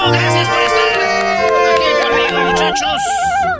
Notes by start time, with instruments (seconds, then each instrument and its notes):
0.00 tuba A#2, trombone D4, horn F4, trumpet A#4
0.22 trombone D#4, trumpet C5
0.44 tuba A#3, trombone F4, horn A#4, trumpet D5
0.68 tuba A3
0.92 tuba G3, trombone G4, trumpet D#5
1.37 tuba A3, trombone F4, trumpet C5, horn C5
1.84 tuba A#3, trumpet D5
2.06 horn A#4
2.27 tuba F3, horn A4, trumpet C5
2.52 trombone D#4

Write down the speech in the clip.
Gracias por estar aquí conmigo, muchachos.